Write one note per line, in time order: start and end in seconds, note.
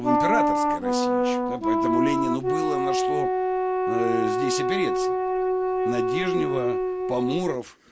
0.00 0.79 D4
0.79 1.58 B3
1.58 2.38 E4
2.39 7.55 F#4